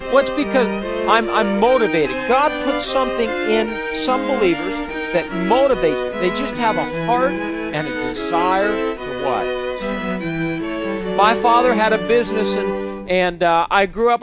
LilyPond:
<<
  \new Staff \with { instrumentName = "violin" } { \time 4/4 \tempo 4 = 147 dis''2. d''4 | g''4 gis''4 g''8 f''8 dis''4 | f''4 g''4 f''2 | g''4 e''4 dis''4 e''4 |
fis''4 gis''2 fis''4 | e''2 dis''2 | e''4 g''4 cis''4 d''4 | cis''4 d''4 b'2 | }
  \new Staff \with { instrumentName = "violin" } { \time 4/4 c''4 ais'4 c''4 ais'4~ | ais'4 c''4 d''4 c''4~ | c''8 ais'4. c''4 ais'4~ | ais'2 b'2~ |
b'2.~ b'8 a'8 | gis'4 a'4 b'2~ | b'2 a'2~ | a'2 g'2 | }
  \new Staff \with { instrumentName = "viola" } { \time 4/4 g'2 f'2 | dis'2 d'4 g'4 | f'4 dis'4.~ dis'16 c'16 d'4 | dis'4 e'4 fis'4 b4~ |
b4 e'2 dis'4 | e'2 fis'2 | b4 e'2 fis'4 | e'4 d'2. | }
  \new Staff \with { instrumentName = "cello" } { \time 4/4 c'4 g4 a4 ais4 | dis'4 c'4 b4 c'4 | d'4 dis'4 gis4 ais4 | dis'4 cis'4 b4 gis4 |
dis4 e8 fis8 gis8 a8 b4 | cis'4 c'4 b2 | g8 fis8 e4 a8 g8 fis8 g8 | a8 g8 fis8 d8 g2 | }
>>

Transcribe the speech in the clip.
Well, because I'm, I'm motivated. God puts something in some believers that motivates them. They just have a heart and a desire to what? Serve. My father had a business and and uh, I grew up.